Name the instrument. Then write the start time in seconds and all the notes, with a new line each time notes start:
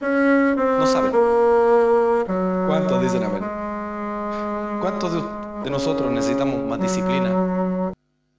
bassoon
0.01 C#4
0.56 C4
1.12 A#3
2.26 F#3
3.40 G#3
5.67 C#3
6.78 F#3